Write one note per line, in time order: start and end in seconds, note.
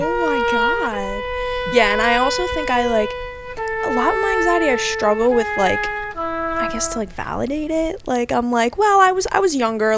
0.00 0.88 A#4
0.91 3.56 B4
3.57 5.29 A4
5.29 6.14 G#4
6.14 7.03 E4